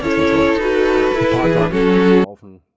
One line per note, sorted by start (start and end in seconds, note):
0.00 0.54 C#4
0.00 0.60 E4
0.00 1.42 A4
0.00 0.58 C#5
0.54 1.10 D#4
0.54 1.71 B4
0.60 1.15 F#4
1.13 1.42 E4
1.13 1.58 E4
1.42 1.71 E3
1.42 1.70 G#4
1.58 1.70 D4
1.70 2.24 F#3
1.70 2.24 C#4
1.70 2.24 F#4
1.70 2.24 A4